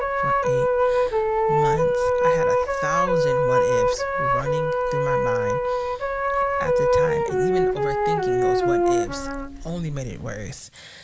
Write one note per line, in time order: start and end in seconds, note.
0.00 0.42 C#5
0.42 1.08 B4
1.11 1.76 A4
1.76 2.65 B4
2.66 3.07 C#5
3.07 3.95 B4
3.98 4.42 C#5
4.43 5.98 B4
5.99 6.65 C#5
6.65 7.07 B4
7.07 7.28 A#4
7.28 7.72 F#4
7.75 8.17 G#4
8.17 8.61 F#4
8.61 9.05 F4
9.07 9.51 C#4